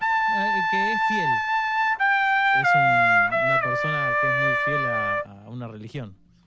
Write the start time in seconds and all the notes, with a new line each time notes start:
0.00 A5
1.98 G5
2.63 F5
3.31 E5
3.61 D5